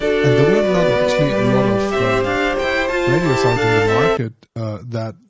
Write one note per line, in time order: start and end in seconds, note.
0.00 0.64 D4
0.00 1.28 F#4
0.00 0.62 A4
0.00 1.91 D5
0.62 1.27 B3
0.62 1.91 B4
1.27 1.92 G3
1.27 2.90 G4
1.91 2.24 C4
1.91 3.54 C5
1.91 2.23 E5
2.23 2.57 D4
2.23 2.55 F5
2.58 2.90 E4
2.58 2.87 G5
2.87 3.20 F4
2.87 3.22 F4
2.87 4.17 A5
3.20 3.53 E4
3.20 3.56 G4
3.54 3.85 D4
3.54 4.17 A4
3.54 3.87 F5
3.85 4.17 C4
3.85 4.17 E5